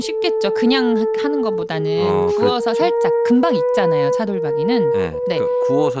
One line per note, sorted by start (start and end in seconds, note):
0.00 1.71 A4
1.71 2.55 G#4
2.55 3.37 A#4
3.37 4.23 B4
4.24 5.10 A#4
5.10 5.96 B4